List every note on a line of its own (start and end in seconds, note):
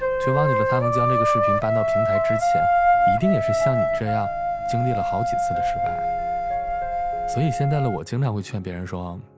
0.00 0.80 C5
0.80 1.60 D5
1.60 2.39 E5
2.39 3.19 F5
3.20 3.99 E5
3.99 7.99 F5